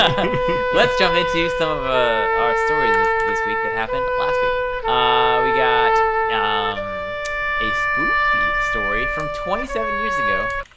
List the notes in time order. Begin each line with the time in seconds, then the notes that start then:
0.00 B4
1.92 A4
3.88 B4
4.83 A4
6.75 D5
9.68 C#5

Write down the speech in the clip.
Let's jump into some of uh, our stories of this week that happened last week. Uh, we got um, a spoopy story from 27 years ago.